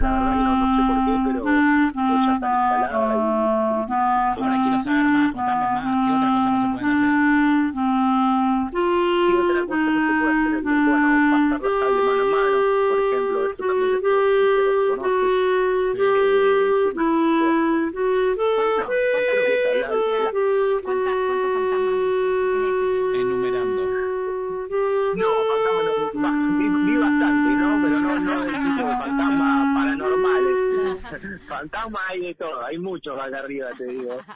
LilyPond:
\new Staff \with { instrumentName = "clarinet" } { \time 4/4 \tempo 4 = 62 c'4. d'8 c'8 b8 a4 | b8 c'8 d'8 b8 c'4 d'4 | c'4 f'4 dis'4 d'4 | g'2 fis'8 g'4 fis'8~ |
fis'8 g'4 e'4 fis'8 a'8 b'8~ | b'8 a'8 g'8 fis'2~ fis'8~ | fis'4. g'8 a'4 d'4~ | d'4. cis'16 b16 cis'4 fis'4 | }